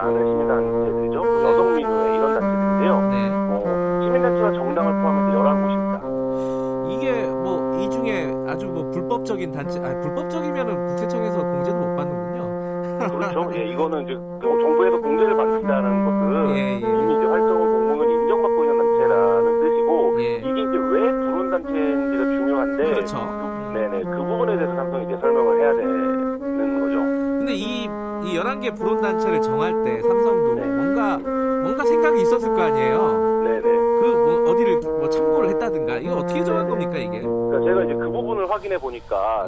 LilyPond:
\new Staff \with { instrumentName = "bassoon" } { \time 4/4 \tempo 4 = 50 ais,4 ais8 a8 g4 f4 | g4 c2. | f1 | ais8 a8 g4 a4 ais4~ |
ais4 c'4 cis'4 gis4 | f4 ais8 c'8 cis'4 gis4 | a4 ais8 cis'8 c'8 ais8 a4 | ais4 dis4 f4 ais,4 | }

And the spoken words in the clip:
아는 시민단체들이죠. 뭐 네. 여성민우회 이런 단체들인데요. 네. 뭐 시민단체와 정당을 포함해서 11곳입니다. 이게 뭐이 중에 아주 뭐 불법적인 단체, 아 불법적이면은 국세청에서 공제도 못 받는군요. 그렇죠. 예, 이거는 이제 정부에서 공제를 받는다는 것은 예, 예. 이미 이제 활동을 공무원 인정받고 있는 단체라는 음. 뜻이고 예. 이게 이제 왜 불온 단체인지가 중요한데 그렇죠. 그, 음. 네네 그 부분에 대해서 삼성이 이제 설명을 해야 되는 거죠. 근데 이이 11개 불온 단체를 정할 때 삼성도 네. 뭔가 뭔가 생각이 있었을 거 아니에요. 네네. 그뭐 어디를 뭐 참고를 했다든가 이거 어떻게 정한 네네. 겁니까 이게? 그러니까 제가 이제 그 부분을 확인해 보니까